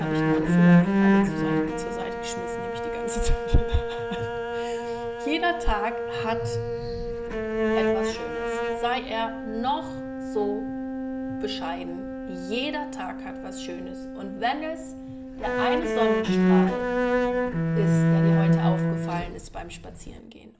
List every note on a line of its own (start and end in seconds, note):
0.00 0.42 D#3
0.47 0.84 F3
0.84 1.26 G3
1.27 1.68 D#3
1.68 7.30 A#3
7.31 8.14 A3
8.14 8.96 A#3
8.96 15.42 C4
15.43 15.82 B3
15.82 16.24 A3
16.27 16.68 F#3
16.68 17.51 B3
17.53 19.19 E3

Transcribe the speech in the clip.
habe ich meinen Füller hier gerade zur Seite, zur Seite geschmissen, die habe ich die ganze Zeit. Jeder Tag hat etwas Schönes. Sei er noch so bescheiden. Jeder Tag hat was Schönes. Und wenn es der eine Sonnenstrahl ist, der dir heute aufgefallen ist beim Spazierengehen